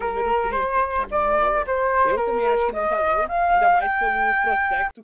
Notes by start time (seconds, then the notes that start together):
0.00 A#4
0.51 C5
1.11 D5
1.66 C5
2.17 A#4
2.72 D#5
3.28 F5
3.80 G5